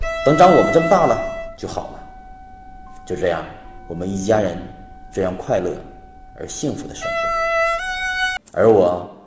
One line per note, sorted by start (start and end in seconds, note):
0.02 1.57 E5
1.57 7.01 F#5
7.01 7.79 E5
7.79 8.37 F#5